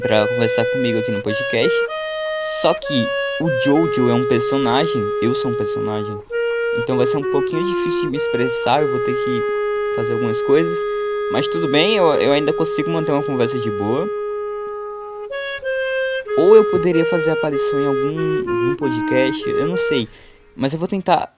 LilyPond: \new Staff \with { instrumentName = "clarinet" } { \time 4/4 \tempo 4 = 96 b'2 cis''8 ais'8 dis''4~ | dis''8 cis''4 c''8 gis'2~ | gis'2 ais'4 gis'8 fis'8 | f'4 ais'4 gis'2~ |
gis'1~ | gis'1~ | gis'8 cis''8 c''4 gis'4 ais'4 | gis'4 fis'8 f'8 dis'4 gis'8 ais'8 | }